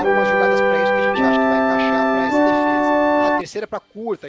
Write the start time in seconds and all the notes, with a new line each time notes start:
0.00 G3 G4 B4 G5
1.13 C4 E5 A5
2.29 D4 F#4 D5